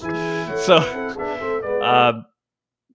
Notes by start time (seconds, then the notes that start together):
0.00 E3 E4 G#4 G#5
0.46 A3 C#5 F#5
0.71 B3 B4
0.92 C4 A4
1.13 B3 D4 G#4 E5
1.38 A3 C4 A4
1.61 G#3 B3 B4 D5
1.85 A3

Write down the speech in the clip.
so, um,